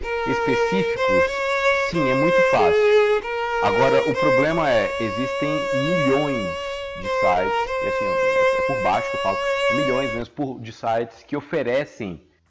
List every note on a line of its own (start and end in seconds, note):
0.02 0.96 A#4
0.96 1.27 C5
1.27 1.91 C#5
1.94 2.57 C5
2.57 3.21 G#4
3.22 4.13 A#4
4.13 4.45 C5
4.48 7.03 C#5
7.03 7.35 C5
7.36 7.66 A#4
7.66 8.92 C5
8.92 10.20 C#5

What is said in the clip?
específicos, sim, é muito fácil. Agora, o problema é, existem milhões de sites, e assim, é, é por baixo que eu falo, é milhões mesmo por, de sites que oferecem